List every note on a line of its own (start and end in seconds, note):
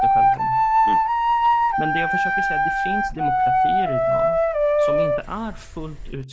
0.00 0.35 G5
0.37 1.07 A5
1.07 1.72 A#5
1.72 3.11 G5
3.16 3.85 F#5
3.85 4.53 E5
4.53 5.23 D5